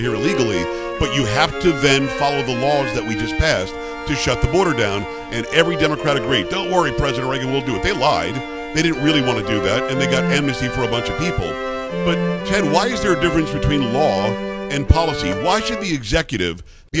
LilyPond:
<<
  \new Staff \with { instrumentName = "violin" } { \time 4/4 \tempo 4 = 121 cis''2 dis''4 f''4 | g''4 gis''4 g''4 f''4~ | f''2. d''4 | dis''4 d''2 f''4~ |
f''2 g''4 e''4 | f''4 g''4 f''4 e''4 | d''2 e''4 d''4~ | d''2 fis''4 e''4 | }
  \new Staff \with { instrumentName = "violin" } { \time 4/4 gis'4 ais'8 cis''4 c''8 cis''4~ | cis''4 c''4 ais'2~ | ais'1 | c''4 ais'2.~ |
ais'2 d''4 c''4~ | c''4 d''2 c''4~ | c''4 b'4 c''4 b'4~ | b'2 d''4. cis''8 | }
  \new Staff \with { instrumentName = "viola" } { \time 4/4 f'2 gis'2 | ais'4 dis'2 d'4~ | d'2. g'4 | f'2. d'4~ |
d'2 g'2 | a'4 g'2. | a'4 g'2.~ | g'2 a'4.~ a'16 g'16 | }
  \new Staff \with { instrumentName = "cello" } { \time 4/4 cis'8 c'8 ais4 gis4 cis'4 | c'8 ais8 c'8 d'8 dis'4 ais4~ | ais1 | a4 ais2.~ |
ais2 b4 c'4 | f4 b2 c'4 | f4 g4 c4 g4~ | g2 d4 a4 | }
>>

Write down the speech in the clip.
here illegally, but you have to then follow the laws that we just passed to shut the border down. And every Democrat agreed. Don't worry, President Reagan will do it. They lied. They didn't really want to do that, and they got amnesty for a bunch of people. But, Ted, why is there a difference between law and policy? Why should the executive be